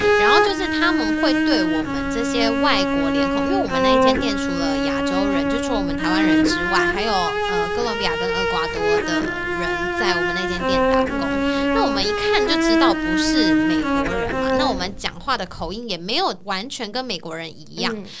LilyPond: \new Staff \with { instrumentName = "cello" } { \time 4/4 \tempo 4 = 130 gis'4 dis'2. | cis'1 | c'4 cis'2.~ | cis'4 dis'4 f'4 gis'4~ |
gis'4 ais'2 gis'8 dis'8 | f'2. c'4 | cis'2 gis'4 e'4 | dis'2 cis'8 ais8 c'4 | }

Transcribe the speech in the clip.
然后就是他们会对我们这些外国脸孔，因为我们那一间店除了亚洲人，就除了我们台湾人之外，还有呃哥伦比亚跟厄瓜多的人在我们那间店打工。那我们一看就知道不是美国人嘛，那我们讲话的口音也没有完全跟美国人一样，